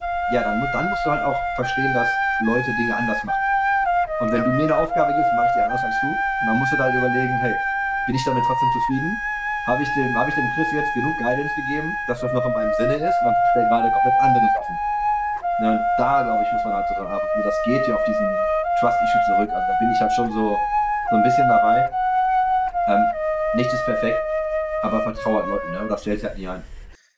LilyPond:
\new Staff \with { instrumentName = "flute" } { \time 4/4 \tempo 4 = 74 f''2 g''4 gis''4 | g''8. f''16 dis''4 f''4 g''4~ | g''2 ais''4 gis''4~ | gis''2. dis''4 |
f''4 g''4 gis''4 f''4~ | f''4 dis''2 f''4 | fis''4 gis''4 f''4 fis''4 | f''8 dis''2~ dis''8 cis''4 | }